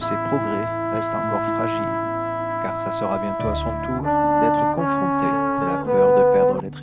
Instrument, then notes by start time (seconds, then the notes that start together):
trombone
0.00 E4
4.04 D4
4.77 C#4
5.85 B3